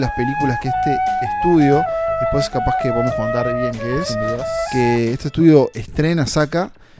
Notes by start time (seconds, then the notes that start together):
0.00 G#5
0.64 F#5
1.24 G#5
1.58 F#5
1.86 E5
2.50 F#5
2.79 E5
3.10 D#5
3.77 C#5
4.05 D#5
4.39 E5
4.66 G#5